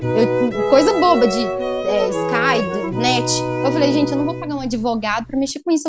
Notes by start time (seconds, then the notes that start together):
0.00 B2 D#4 F#4 B4
0.51 G#3 G#4 B4 E5
1.05 A#3 F#4 C#5
1.57 B3 D#5
1.86 G#4 B4
1.97 A4
2.09 E3 G#4 C#5
2.63 F#3 F#4 A#4
2.79 E4
2.88 B2 D#4 F#4 B4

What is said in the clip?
Eu, coisa boba de é, Sky, net. Eu falei, gente, Sim. eu não vou pagar um advogado para mexer com isso.